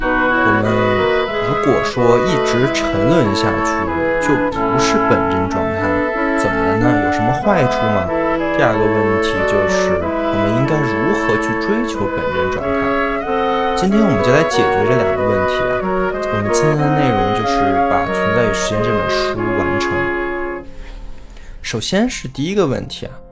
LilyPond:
<<
  \new Staff \with { instrumentName = "flute" } { \time 4/4 \tempo 4 = 93 b'8 cis''8 dis''4 e''4 dis''4 | e''4 cis''4 b'4 a'4~ | a'8 e''2 fis''4 e''8~ | e''4 d''8 cis''4 d''4 e''8~ |
e''8 cis''2 b'4 e''8~ | e''8 fis''4 e''4 fis''8 e''8 dis''8~ | dis''8 cis''8 dis''4 fis''4 f''4 | dis''2 cis''2 | }
  \new Staff \with { instrumentName = "oboe" } { \time 4/4 fis'4 b'4. cis''8 b'4~ | b'4 a'4 gis'4 e'4~ | e'8 a'2. b'8~ | b'8 a'8 gis'8 a'2 b'8~ |
b'8 a'2 b'4 cis''8~ | cis''8 dis''4 cis''2 b'8~ | b'8 ais'8 c''8 cis''8 dis''4. cis''8~ | cis''4 c''4 gis'2 | }
  \new Staff \with { instrumentName = "clarinet" } { \time 4/4 dis'8 e'8 fis'4 gis'4 fis'4 | e'2~ e'8 d'8 cis'4~ | cis'4 d'8 e'8 cis'8 d'4 b8~ | b8 e'2 fis'4 e'8~ |
e'2. fis'8 gis'8~ | gis'8 a'4 gis'4 fis'4.~ | fis'4. f'8 dis'8 gis'4. | ais'4 gis'8 fis'8 f'2 | }
  \new Staff \with { instrumentName = "bassoon" } { \time 4/4 b,4 b8 ais8 gis4 b8 a8 | gis8 e8 a4 e4 a,4~ | a,8 a8 b8 cis'8 a8 d'4 gis8~ | gis8 e4 a4 gis8 fis8 gis8~ |
gis8 a2 gis4 cis'8~ | cis'8 c'4 cis'8 b8 ais4 b8~ | b8 fis8 gis8 ais8 c'4 cis'4 | fis4 gis4 cis2 | }
>>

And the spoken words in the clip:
我们。如果说一直沉沦下去就不是本真状态，怎么了呢？有什么坏处吗？第二个问题就是我们应该如何去追求本真状态？今天我们就来解决这两个问题啊。我们今天的内容就是把《存在与时间》这本书完成。首先是第一个问题啊，